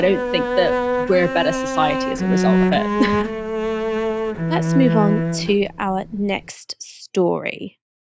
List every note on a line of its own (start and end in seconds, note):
0.00 1.08 B3
1.08 2.17 C4
2.19 2.73 F#3
2.74 3.25 G#3
3.25 4.34 A3
4.37 5.46 E3